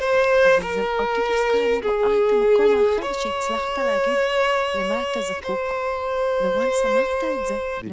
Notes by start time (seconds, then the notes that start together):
0.00 C5
0.61 A#4
1.82 G#4
3.02 C#5
5.43 C5